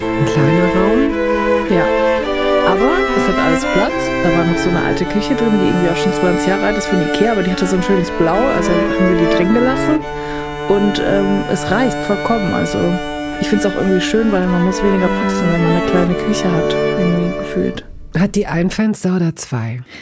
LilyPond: <<
  \new Staff \with { instrumentName = "violin" } { \time 4/4 \tempo 4 = 108 c''2 b'4 c''4 | d''4 e''4. f''8 g''4~ | g''4 fis''2.~ | fis''2. e''8 d''8 |
cis''8 d''8 e''4 fis''2~ | fis''1~ | fis''2. e''4~ | e''4 d''2. | }
  \new Staff \with { instrumentName = "violin" } { \time 4/4 a'2 b'4 a'4 | g'2 c''8 b'8 c''4 | a'1~ | a'2 b'2 |
a'1~ | a'1~ | a'2 b'2 | a'8 g'8 fis'2. | }
  \new Staff \with { instrumentName = "viola" } { \time 4/4 e'1 | d'4 c'8 b8 c'8 d'8 e'4~ | e'4 d'2.~ | d'2. e'4~ |
e'2 d'2~ | d'1~ | d'1 | cis'4 a2. | }
  \new Staff \with { instrumentName = "cello" } { \time 4/4 a,4 a4 gis4 a4 | b4 c'2 c4 | cis4 d2. | d'4. cis'8 b8 a8 gis4 |
a4 cis4 d2~ | d1 | d'4. cis'8 b8 a8 g4 | a4 d2. | }
>>